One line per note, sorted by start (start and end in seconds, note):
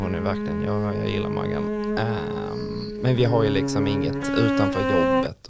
0.00 3.16 G#3
3.17 4.22 C#3
4.22 4.73 C#4
4.73 5.25 C4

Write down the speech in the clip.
hon är verkligen... Jag, jag gillar Maggan. Ehm, men vi har ju liksom inget utanför jobbet